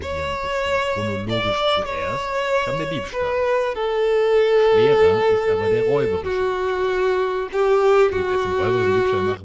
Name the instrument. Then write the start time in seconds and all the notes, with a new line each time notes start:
violin
0.01 C#5
1.29 D5
1.85 C#5
3.12 B4
3.74 A4
6.23 F#4
7.52 G4
8.12 F#4